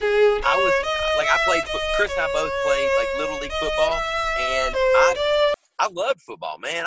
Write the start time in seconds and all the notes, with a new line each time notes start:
0.00 G#4
0.42 C#5
0.83 D#5
1.23 E5
1.66 D#5
2.07 C#5
3.49 D#5
3.91 E5
4.73 C5
5.15 D5